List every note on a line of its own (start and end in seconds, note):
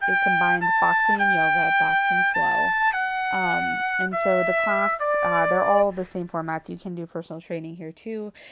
0.00 0.59 G5
0.60 1.18 A5
1.18 2.34 G5
2.34 2.93 A5
2.93 4.10 F#5
4.11 4.99 E5
4.99 5.87 D5